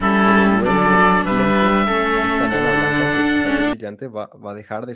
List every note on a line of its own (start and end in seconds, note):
0.00 0.61 G3
0.00 0.61 C#4
0.00 0.63 E4
0.00 0.64 A4
0.61 1.23 F#3
0.61 1.87 D4
0.61 1.25 A4
0.61 1.25 D5
1.25 1.87 G3
1.25 1.86 B4
1.25 2.49 E5
1.86 2.51 A3
1.86 2.50 C#4
1.86 3.73 A4
2.49 3.15 D3
2.49 3.45 D4
2.49 3.73 F#5
3.16 3.73 D4
3.45 3.60 C#4
3.60 3.73 D4